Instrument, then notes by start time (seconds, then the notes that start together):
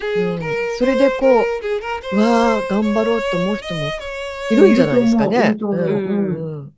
violin
0.00 G#4
0.40 A#4
0.81 C5
1.21 A#4
1.61 G#4
1.81 A#4
2.02 C5
2.82 C#5
3.62 D#5
3.99 C#5